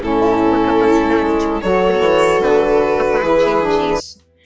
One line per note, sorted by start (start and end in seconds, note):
0.00 1.20 A2
0.00 1.61 C#4
0.00 1.61 E4
0.00 1.61 A4
1.21 1.61 G#3
1.61 1.99 F#3
1.61 3.21 F#4
1.61 3.21 A4
1.61 2.41 C#5
1.99 2.39 E3
2.40 3.20 D3
2.40 4.00 B4
3.21 4.00 E3
3.21 3.60 E4
3.21 4.00 G#4
3.60 4.00 D4